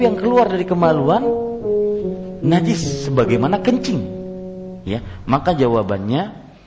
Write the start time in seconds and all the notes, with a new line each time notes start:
0.00 F#3
0.82 B3
1.21 A#3
1.61 G#3
2.01 F#3
2.41 E3
2.82 C#3
3.23 F#3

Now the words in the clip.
yang keluar dari kemaluan najis sebagaimana kencing. Ya, maka jawabannya